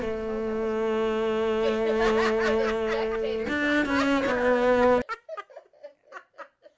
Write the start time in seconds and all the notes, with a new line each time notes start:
0.00 A3
3.48 D4
3.85 C#4
4.25 B3